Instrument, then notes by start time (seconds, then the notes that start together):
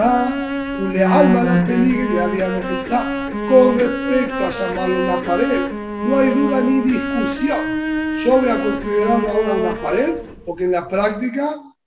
cello
0.00 C#4
0.95 F#3
1.42 F3
1.66 F#3
1.92 G#3
2.40 A#3
2.61 C4
2.87 C#4
3.31 G#3
3.82 C#4
4.29 C4
4.51 A#3
4.76 C4
5.26 C#4
5.69 G#3
6.91 C#4
7.35 D#4
8.33 C#4
8.82 G#3
9.28 A3
9.76 A#3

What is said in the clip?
alma la peligre de había Con respecto a llamarlo una pared, no hay duda ni discusión. Yo voy a considerarlo ahora una pared porque en la práctica